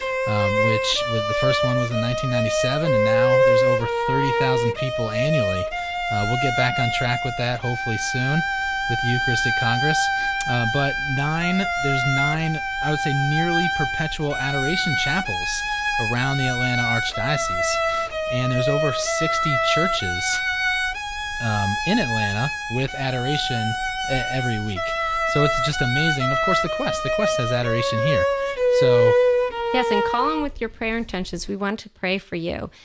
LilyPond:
\new Staff \with { instrumentName = "violin" } { \time 4/4 \tempo 4 = 63 c''4 d''4 dis''4 c''4 | ais'4 dis''4 f''2 | g''1 | f''4 g''2 fis''4 |
gis''4 fis''4 e''4 dis''4 | e''4 fis''4 gis''2 | fis''2 e''4 fis''8 e''8 | dis''4 cis''4 b'4 ais'4 | }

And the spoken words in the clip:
um, which was the first one was in 1997, and now there's over 30,000 people annually. Uh, we'll get back on track with that hopefully soon with the Eucharistic Congress. Uh, but nine, there's nine, I would say, nearly perpetual adoration chapels around the Atlanta Archdiocese, and there's over 60 churches um, in Atlanta with adoration every week. So it's just amazing. Of course, the Quest, the Quest has adoration here. So Yes, and call in with your prayer intentions. We want to pray for you.